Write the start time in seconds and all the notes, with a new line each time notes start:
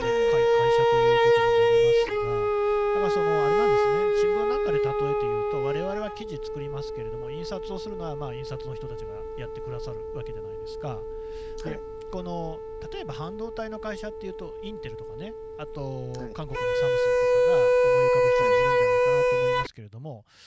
0.00 A#4
2.08 G#4
6.21 A4
16.54 B4